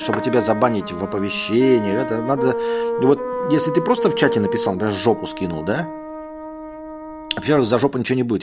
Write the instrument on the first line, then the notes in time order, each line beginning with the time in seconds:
bassoon
0.00 D#4
0.78 G#3
1.58 D#4
2.35 A#3
3.14 B3
3.95 A#3
4.74 D#4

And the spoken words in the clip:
Чтобы тебя забанить в оповещении, это надо... Вот если ты просто в чате написал, например, жопу скинул, да? Во-первых, за жопу ничего не будет.